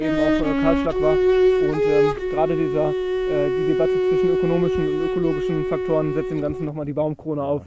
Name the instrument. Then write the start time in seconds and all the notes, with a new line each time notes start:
viola
0.01 D#4
0.43 C#4
0.90 F#4
1.72 G#4
2.17 F#4